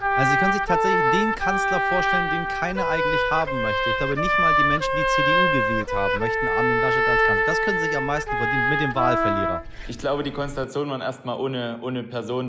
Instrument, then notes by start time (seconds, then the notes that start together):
oboe
0.00 G4
0.67 A4
1.39 G4
2.75 B4
3.46 C5
4.16 D5
4.80 C5
5.87 B4
6.19 A4
8.26 G#4
8.94 E4